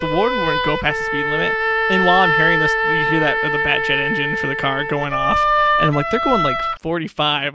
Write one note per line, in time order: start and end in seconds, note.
0.00 0.85 B4
0.85 5.07 A4
5.10 5.91 D5
5.91 6.76 E5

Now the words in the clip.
The warden wouldn't go past the speed limit. And while I'm hearing this, you hear that the bat jet engine for the car going off, and I'm like, they're going like 45.